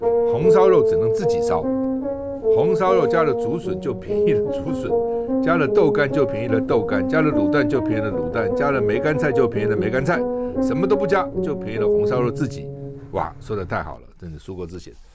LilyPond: \new Staff \with { instrumentName = "tuba" } { \time 4/4 \tempo 4 = 148 ais4 a2 ais4 | c'4 cis'4 a4 ais4~ | ais4 fis4 gis4 cis'8 c'8 | ais4 c'4 gis4 cis'4 |
c'8 ais8 c'4 d'4 dis'8 cis'8 | b8 ais8 b8 gis8 cis'8 b8 ais8 gis8 | fis4 b4 c'4 cis'4 | fis4 gis4 cis2 | }